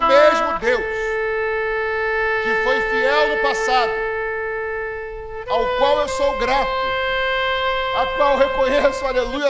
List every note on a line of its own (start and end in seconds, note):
0.00 0.59 E4
0.61 5.46 A4
5.46 6.06 B4
6.06 9.39 C5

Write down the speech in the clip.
mesmo Deus que foi fiel no passado, ao qual eu sou grato, a qual reconheço, aleluia,